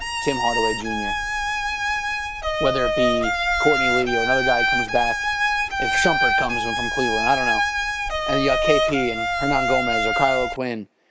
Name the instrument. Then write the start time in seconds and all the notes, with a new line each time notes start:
violin
0.00 A#5
0.84 G#5
2.42 D#5
3.23 F5
4.06 G5
4.88 G#5
5.70 G5
6.49 G#5
8.09 D#5
8.93 F5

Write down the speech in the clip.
Tim Hardaway Jr., whether it be Courtney Lee or another guy comes back, if Shumpert comes from Cleveland, I don't know. And you got KP and Hernangomez or Kyle O'Quinn,